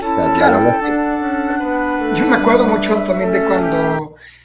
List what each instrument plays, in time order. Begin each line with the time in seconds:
0.00 bassoon C#4, clarinet E4, oboe A4, flute A5
0.43 flute G5
0.80 bassoon D4, clarinet D4, flute F#5
1.19 bassoon C#4
1.59 bassoon B3, oboe B4
1.98 bassoon A3
2.38 bassoon G3, flute E5
3.18 bassoon A3, clarinet C#4, oboe A4
3.62 oboe G4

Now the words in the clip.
claro. Yo me acuerdo mucho también de cuando